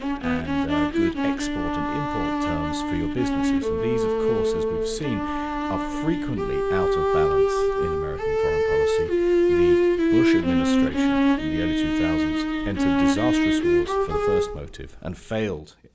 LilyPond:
\new Staff \with { instrumentName = "viola" } { \time 4/4 \tempo 4 = 132 cis'8 b8 cis'8 d'8 e'8 cis'8 d'4~ | d'2. cis'4 | a2. d'4~ | d'2 g'2~ |
g'2 a'2 | f'2 e'4 c'4 | cis'4 dis'2. | cis'4 dis'4 f'8 g'8 gis'4 | }